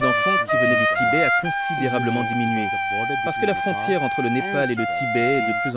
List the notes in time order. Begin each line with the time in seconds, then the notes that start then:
0.00 D5
0.48 D#5
0.95 F5
1.44 G5
4.76 F5